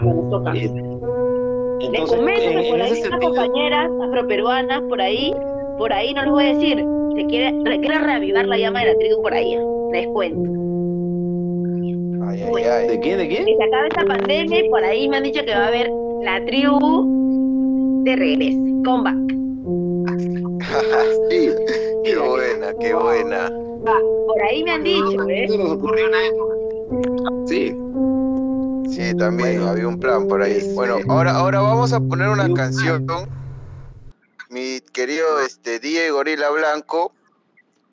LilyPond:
\new Staff \with { instrumentName = "tuba" } { \time 4/4 \tempo 4 = 58 b,4 b4 ais4 b4~ | b4 cis'4 d'2 | g8 a8 ais4 f2 | ais4 a8 g8 a4 ais4 |
c'2. f4 | a2 ais4 a4 | g4 a4 b4 c'4 | f4 g4 c2 | }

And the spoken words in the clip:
nos toca. Les Entonces, comento en, que por ahí unas sentido, compañeras afroperuanas, por ahí, por ahí no les voy a decir, se quiere, re- quiere reavivar la llama de la tribu por ahí, les cuento. Ay, ay, ay. ¿de quién, de quién? Que se acabe esta pandemia y por ahí me han dicho que va a haber la tribu de regreso, comeback. Sí, Qué buena, qué buena. Por ahí me han dicho, ¿eh? Nos ocurrió una época. Sí, Sí, también Bueno, había un plan por ahí. este- Bueno, ahora, ahora vamos a poner una canción. Mi querido este DJ Gorila Blanco.